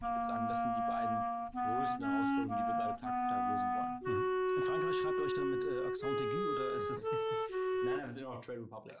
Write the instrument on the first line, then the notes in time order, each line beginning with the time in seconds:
clarinet
0.01 A#3
1.52 B3
1.98 C#4
2.46 A#3
3.01 B3
4.01 F#4
5.98 G#4
7.00 A4
7.49 F#4